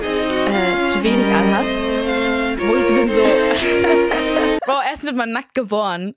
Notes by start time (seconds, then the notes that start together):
0.00 C4 D#4 G#4 D#5
0.29 F#4
0.50 F4 F5
0.56 C#4
1.02 G3 A#4 D#5
1.53 A3 C4 C5
2.05 F5
2.57 A#3 F4 A#4 C#5
3.06 C4 D#4 A4 C5
3.59 C#4 F4 A#4
4.08 C4 D#4 D#5
4.36 A4